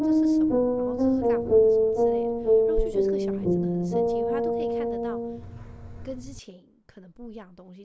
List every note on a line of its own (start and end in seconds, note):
0.00 0.49 D#4
0.50 0.98 B3
0.98 1.21 C4
1.21 1.46 A#3
1.48 1.96 A3
1.96 2.44 A#3
2.45 2.93 A3
2.93 3.42 G3
3.44 3.91 F3
3.91 5.37 A#3